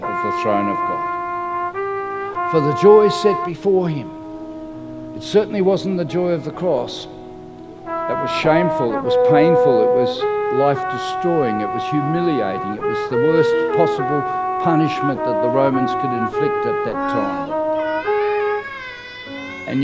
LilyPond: \new Staff \with { instrumentName = "trombone" } { \time 4/4 \tempo 4 = 103 f'2. g'4 | f'2 dis'2~ | dis'1~ | dis'4. e'4 dis'8. cis'16 b8~ |
b4. gis'4 fis'4.~ | fis'2 gis'8 ais'4 gis'8 | fis'2 dis'4 fis'4 | gis'4 cis'4 dis'4 gis'4 | }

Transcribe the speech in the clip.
of the throne of God. For the joy set before him, it certainly wasn't the joy of the cross. That was shameful, it was painful, it was life destroying, it was humiliating, it was the worst possible punishment that the Romans could inflict at that time. And